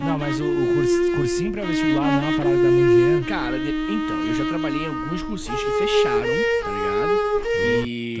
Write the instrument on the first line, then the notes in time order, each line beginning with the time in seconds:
viola
0.00 C#4
0.20 D#4
0.40 F4
1.62 D#4
2.01 C#4
2.21 D#4
2.42 F4
3.21 D#4
5.48 G#4
6.24 A#4
6.61 G#4
7.44 A#4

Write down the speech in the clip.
Não, mas o, o cursinho pré-vestibular não é uma parada que dá muito dinheiro? Cara, de, então, eu já trabalhei em alguns cursinhos que fecharam, tá ligado? Uh, e...